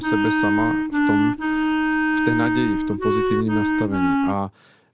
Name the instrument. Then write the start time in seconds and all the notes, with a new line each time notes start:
clarinet
0.00 D#4
0.89 D4
1.38 D#4
2.97 F#4
3.44 D#4
3.87 C#4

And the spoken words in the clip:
sebe sama v tom, v té naději, v tom pozitivním nastavení. A